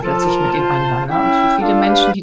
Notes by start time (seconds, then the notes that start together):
0.00 F3 F4 A4 A5
0.26 A#4
0.53 F4 C5
1.08 C#4 E4 E5 G5
1.60 D4 F4 A4 F5
1.85 G4 B4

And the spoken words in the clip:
plötzlich mit den anderen. Ne? Und für viele Menschen, die